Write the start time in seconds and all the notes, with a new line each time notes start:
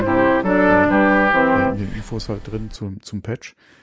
0.00 C3 E4 G4 C5
0.42 F#3 D4 A4 D5
0.89 G3 G4 B4
1.31 E3 C4 C5